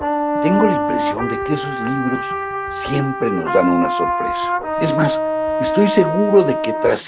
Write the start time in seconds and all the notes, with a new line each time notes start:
0.00 D4
1.18 G4
3.46 F4
4.62 D#4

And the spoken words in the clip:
Tengo la impresión de que esos libros siempre nos dan una sorpresa. Es más, estoy seguro de que tras